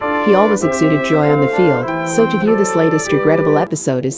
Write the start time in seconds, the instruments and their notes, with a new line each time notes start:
0.00 tuba D4, trombone F4, horn A4, trumpet D5
0.30 horn B4
0.60 tuba C4, trombone G4, horn C5, trumpet E5
1.22 tuba A3, trombone C4, trumpet F5
1.51 trombone D4
1.81 tuba E3, trombone E4, trumpet G5
2.14 trombone C4
2.44 tuba F#3, trombone A4, trumpet D5
3.05 tuba G3, trombone G4, horn B4